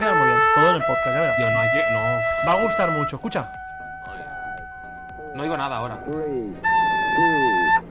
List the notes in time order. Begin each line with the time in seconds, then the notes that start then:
0.00 A4
0.79 E5
3.12 F#5
6.63 A5